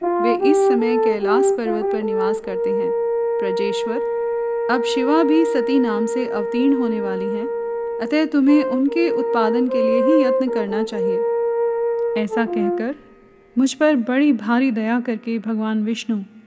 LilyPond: \new Staff \with { instrumentName = "horn" } { \time 4/4 \tempo 4 = 149 f'4 g'4 a'4 g'4 | f'8 g'8 a'4 ais'2~ | ais'1~ | ais'1~ |
ais'1~ | ais'4 c''4 ais'2 | c''2 ais'8 a'8 ais'4~ | ais'2~ ais'8 a'8 f'4 | }